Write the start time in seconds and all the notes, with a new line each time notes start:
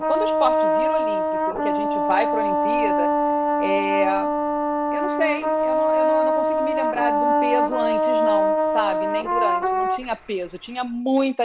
0.00 D#4
1.56 D4
5.41 D#4
6.95 D4
7.70 D#4
9.24 F4
9.62 F#4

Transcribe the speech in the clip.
E quando o esporte vira olímpico e que a gente vai para a Olimpíada, é, eu não sei, eu não, eu, não, eu não consigo me lembrar de um peso antes, não, sabe? Nem durante. Não tinha peso, tinha muita